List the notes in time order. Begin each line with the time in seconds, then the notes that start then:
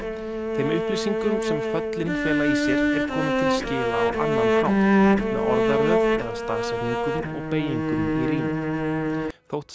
0.00 A3
2.06 D4
3.08 C4
3.63 A#3
4.13 A3
4.66 G3
5.19 A3
6.19 A#3
7.23 D#3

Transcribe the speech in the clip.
Þeim upplýsingum sem föllin fela í sér er komin til skila á annan hátt með orðaröð eða staðsetningum og beigingum í rými. Þótt